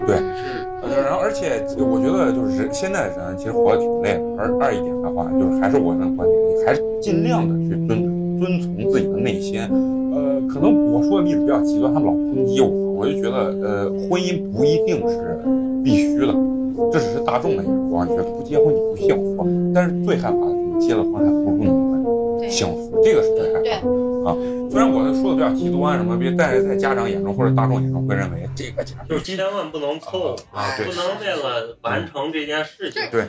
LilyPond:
\new Staff \with { instrumentName = "tuba" } { \time 4/4 \tempo 4 = 68 fis'4 cis'4 c'4 cis'4 | ais4 b4 c'4 a4 | e4 f4 g4 c'4 | d'2 g2~ |
g8 a8 ais8 c'8 d'8 c'8 ais8. g16 | c'8 ais8 a8 g8 f4 f'8 e'8 | d'8 c'8 ais4 a4 b4 | c'4 f4 g4 c4 | }